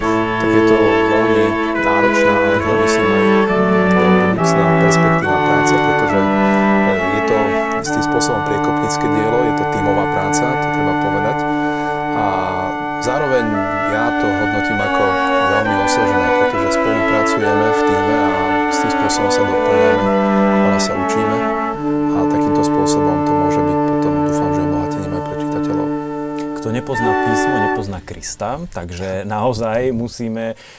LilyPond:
<<
  \new Staff \with { instrumentName = "trumpet" } { \time 4/4 \tempo 4 = 69 cis''2 b'4 cis''4 | d''4 e''4 fis''4 e''4~ | e''4 fis''2.~ | fis''2.~ fis''8 e''8 |
fis''2 g''8 fis''8 e''4 | fis''2. e''4~ | e''4 fis''2.~ | fis''2. a''4 | }
  \new Staff \with { instrumentName = "violin" } { \time 4/4 a'2 b'4 a'4~ | a'4 g'4 fis'4 b'4 | a'1~ | a'1~ |
a'4 cis''4 b'4. a'8~ | a'2 b'2 | a'1~ | a'1 | }
  \new Staff \with { instrumentName = "saxophone" } { \time 4/4 e'1 | a8 b8 cis'4 d'2 | cis'4 d'2.~ | d'1~ |
d'4 cis'4 d'4 e'4 | d'1 | cis'4 d'2.~ | d'2. fis'4 | }
  \new Staff \with { instrumentName = "cello" } { \time 4/4 a,4 a4 gis4 a8 g8 | fis4 e4 d4 g4 | a4 d2.~ | d2. d'4~ |
d'4 ais4 b4 cis'4 | d'4. cis'8 b8 a8 g4 | a4 d2.~ | d2. d'4 | }
>>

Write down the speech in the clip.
Tak je to veľmi náročná, ale teda mhm. myslím aj do budúcna perspektívna práca, pretože e, je to istým spôsobom priekopnické dielo, je to tímová práca, to treba povedať. A zároveň ja to hodnotím ako veľmi osožné, pretože spolupracujeme v týme a istým spôsobom sa doplňame, veľa sa učíme a takýmto spôsobom to môže byť potom, dúfam, že obohatením aj pre čitateľov. Kto nepozná písmo, nepozná Krista, takže naozaj musíme e,